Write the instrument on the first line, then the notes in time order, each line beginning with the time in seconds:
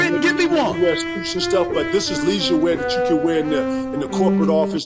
double bass
0.00 D4
0.73 E4
1.36 F4
1.72 E4
2.06 D4
2.38 C4
2.76 B3
3.43 C4
4.09 G3